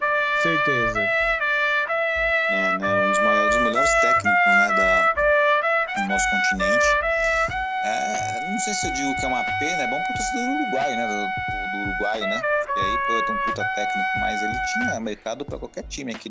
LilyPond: \new Staff \with { instrumentName = "trumpet" } { \time 4/4 \tempo 4 = 128 d''2 e''4 d''4 | e''2 d''2 | e''4 f''4 e''4 d''4 | e''8 fis''16 g''16 fis''4 d''4 e''4 |
fis''1~ | fis''1~ | fis''2 e''8 d''8 cis''4~ | cis''4 fis''2. | }